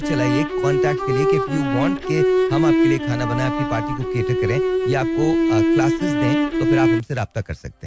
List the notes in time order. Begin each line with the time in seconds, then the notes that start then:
0.01 D4
0.49 F#4
0.98 G4
1.47 C#4
2.03 F#4
2.50 E4
2.98 D4
4.01 F#4
5.00 E4
5.99 D4
6.51 E4